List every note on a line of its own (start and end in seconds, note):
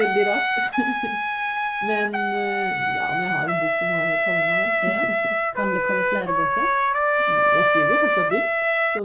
0.00 0.69 F#5
0.72 2.10 G#5
2.12 3.47 F#5
3.47 5.54 E5
5.55 6.24 B4
6.26 6.93 C#5
6.93 8.30 D5
8.30 8.99 E5